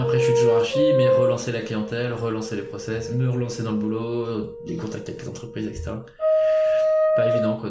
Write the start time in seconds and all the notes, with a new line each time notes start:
0.00 A#4
0.71 C5
1.39 A#4
6.19 D#5